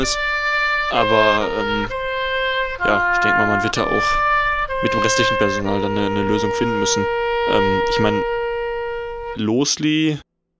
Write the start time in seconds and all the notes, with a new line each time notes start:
0.02 D5
0.94 C5
1.40 A#4
1.89 C5
2.78 F4
3.75 D5
4.68 C5
5.64 A#4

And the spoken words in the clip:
ist. Aber ähm, ja, ich denke mal, man wird da auch mit dem restlichen Personal dann eine, eine Lösung finden müssen. Ähm, ich meine, Losli